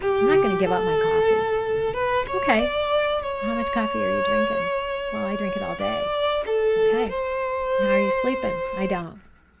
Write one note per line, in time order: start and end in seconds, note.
0.01 0.65 G4
0.65 1.93 A4
1.93 2.25 B4
2.27 2.58 C#5
2.58 3.22 D5
3.22 5.79 C#5
5.79 6.43 D5
6.45 7.09 A4
7.09 9.02 C5